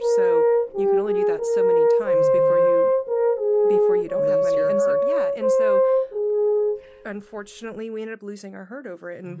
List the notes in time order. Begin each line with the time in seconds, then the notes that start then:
0.00 A#4
0.73 G4
1.03 G#4
1.38 A#4
2.04 C5
3.07 A#4
3.36 G#4
4.08 C#5
5.39 C5
6.11 G#4